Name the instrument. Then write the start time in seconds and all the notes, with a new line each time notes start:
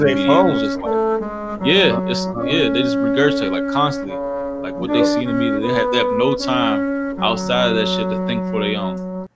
bassoon
0.00 C#4
0.84 A3
1.19 G#3
1.59 F#3
2.35 C#4
4.06 C#3
4.87 D4
5.23 C#4
5.61 B3
6.37 C#4
7.16 F#3